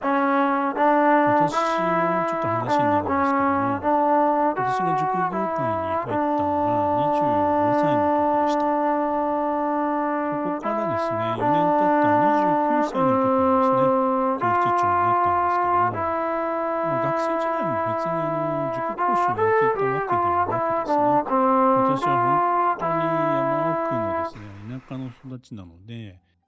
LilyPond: \new Staff \with { instrumentName = "trombone" } { \time 4/4 \tempo 4 = 79 cis'4 d'4 e'4. d'8 | cis'4 d'4 fis'4 e'4 | d'1~ | d'2 e'4 d'4~ |
d'4 c'2 f'4~ | f'4 e'2.~ | e'4 f'8 a'8 g'8 f'8 e'8 d'8 | c'4 f'4 e'2 | }